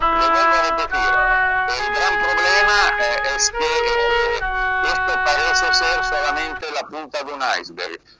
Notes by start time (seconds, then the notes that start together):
0.00 E4
0.90 F#4
1.77 G#4
3.53 A#4
4.39 F#4